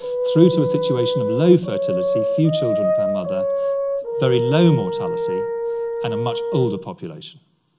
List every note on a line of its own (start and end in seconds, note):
0.00 1.62 B4
1.63 2.44 C#5
2.44 3.24 D#5
3.24 4.04 C#5
4.04 6.88 A#4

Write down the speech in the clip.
through to a situation of low fertility, few children per mother, very low mortality, and a much older population.